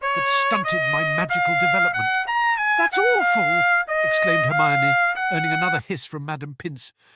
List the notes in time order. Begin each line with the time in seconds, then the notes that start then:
0.01 C#5
0.64 D#5
1.29 F5
1.93 F#5
2.27 A#5
2.57 G#5
2.92 F#5
3.20 F5
3.87 D#5
4.50 F5
5.15 F#5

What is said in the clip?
that stunted my magical development. That's awful! exclaimed Hermione, earning another hiss from Madame Pince.